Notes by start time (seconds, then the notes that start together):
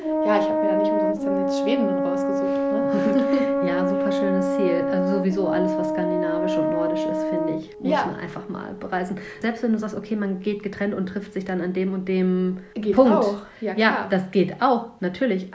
0.00 D#4
1.16 C#4
5.29 D#4
7.65 G#4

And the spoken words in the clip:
ja, ich habe mir da nicht umsonst dann jetzt Schweden dann rausgesucht. Ne? ja, super schönes Ziel. Also sowieso alles, was skandinavisch und nordisch ist, finde ich, muss ja. man einfach mal bereisen. Selbst wenn du sagst, okay, man geht getrennt und trifft sich dann an dem und dem geht Punkt. Auch. Ja, ja, das geht auch, natürlich.